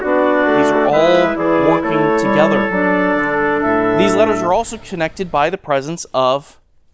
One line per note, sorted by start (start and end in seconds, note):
0.00 0.45 B3
0.00 0.91 D4
0.00 0.90 F#4
0.00 0.91 D5
0.45 0.90 A3
0.90 1.35 G#3
0.90 2.71 E4
0.90 1.36 B4
0.90 1.36 E5
1.36 1.82 E3
1.36 1.83 G#4
1.36 1.81 D5
1.82 2.22 A3
1.82 4.52 A4
1.82 2.72 C#5
2.22 2.67 G3
2.70 3.14 F#3
2.70 4.51 D4
2.70 3.61 D5
3.14 3.59 D3
3.61 4.52 A2
3.61 4.50 E5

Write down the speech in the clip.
These are all working together. These letters are also connected by the presence of